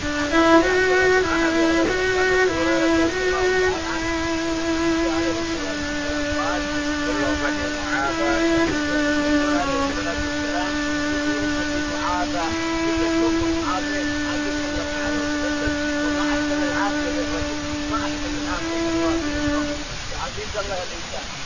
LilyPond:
\new Staff \with { instrumentName = "cello" } { \time 4/4 \tempo 4 = 97 d'8 e'8 fis'4 e'4 fis'4 | e'4 fis'4 e'2~ | e'4 d'2.~ | d'4 e'4 d'4. cis'8 |
d'1 | e'2 d'2~ | d'1~ | d'2 e'4 d'4 | }